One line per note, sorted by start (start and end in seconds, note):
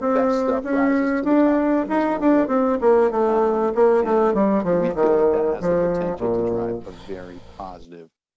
0.00 0.62 C4
0.63 1.24 C#4
1.24 1.86 D4
1.89 2.20 D#4
2.20 2.47 D4
2.47 2.78 C4
2.80 3.10 A#3
3.10 3.72 A3
3.74 4.03 A#3
4.03 4.34 A3
4.34 4.63 G3
4.63 4.94 F3
4.94 5.56 D#3
5.61 6.17 F3
6.17 6.79 A#2